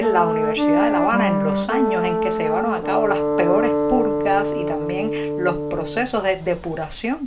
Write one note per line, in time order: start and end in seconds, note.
0.00 0.55 A3
0.55 1.11 D4
1.11 1.67 G3
1.67 2.79 A3
2.81 6.04 D3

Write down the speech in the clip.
la Universidad de La Habana en los años en que se llevaron a cabo las peores purgas y también los procesos de depuración,